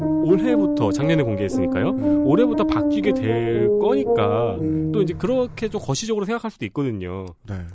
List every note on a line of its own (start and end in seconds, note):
0.00 0.48 D#4
0.48 0.98 D4
0.99 1.49 C#4
1.51 2.01 C4
2.01 2.52 D4
2.52 2.77 D#4
2.77 3.02 D4
3.05 3.28 C4
3.28 3.53 A#3
3.53 4.04 G#3
4.05 4.56 A#3
4.56 5.06 D#3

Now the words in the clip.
올해부터 작년에 공개했으니까요 음. 올해부터 바뀌게 될 거니까 음. 또 이제 그렇게 좀 거시적으로 생각할 수도 있거든요 네.